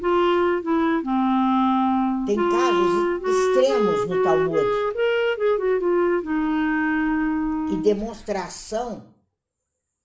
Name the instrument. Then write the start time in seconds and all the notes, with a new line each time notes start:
clarinet
0.00 F4
0.62 E4
1.02 C4
2.34 F4
3.20 F#4
3.65 G#4
4.07 F#4
4.49 G#4
4.94 A#4
5.37 G#4
5.58 F#4
5.80 F4
6.22 D#4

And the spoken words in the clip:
Tem casos extremos no Talmud e demonstração